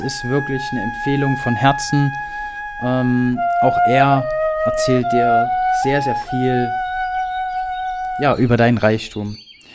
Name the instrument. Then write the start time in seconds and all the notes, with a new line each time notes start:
flute
0.00 G#5
3.34 F5
4.16 D#5
5.01 F5
5.42 F#5
5.82 G#5
6.26 F#5